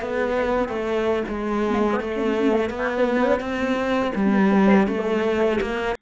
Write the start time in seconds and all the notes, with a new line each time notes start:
0.00 B3
0.68 A3
1.28 G#3
2.00 A3
2.69 B3
3.39 C4
4.15 G3
4.87 A3
5.60 A#3